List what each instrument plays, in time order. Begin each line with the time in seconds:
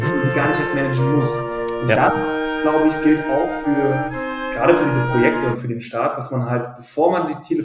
0.00 bassoon F3, clarinet F4, oboe A4, flute C5
0.95 bassoon A#3, oboe A#4, flute D5
1.44 bassoon A#2
1.93 bassoon D#3, clarinet D#4, flute G5
3.13 bassoon D#4
3.38 flute F5
3.62 bassoon D4, flute G5
4.09 bassoon C4, oboe C5, flute G#5
4.59 bassoon D4, clarinet F4, oboe A#4
5.08 clarinet D#4, bassoon D#4, flute G5
5.29 clarinet F4, flute G#5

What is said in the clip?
Dass man sie gar nicht erst managen muss. Und ja. das, glaube ich, gilt auch für, gerade für diese Projekte und für den Start, dass man halt, bevor man die Ziele